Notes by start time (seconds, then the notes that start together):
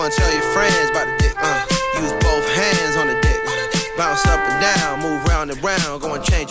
0.00 A4
1.35 G4
1.66 C5
2.02 A4
4.02 G4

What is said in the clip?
and tell your friends about the dick. Uh, use both hands on the dick. Bounce up and down, move round and round. Go and change